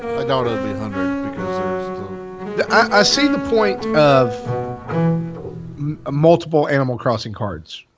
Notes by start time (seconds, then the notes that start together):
0.00 A#3
0.47 C4
0.91 C#4
1.36 F#3
2.45 G#3
2.67 A3
2.88 B3
3.13 C#4
3.56 B3
3.80 A3
4.03 B3
4.46 B2
4.92 E3